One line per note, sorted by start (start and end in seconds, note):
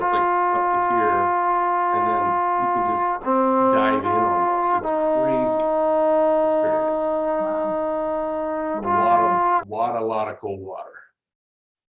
0.00 3.20 F4
3.24 4.03 C4
4.03 4.83 F4
4.83 8.83 D#4
8.83 9.63 F4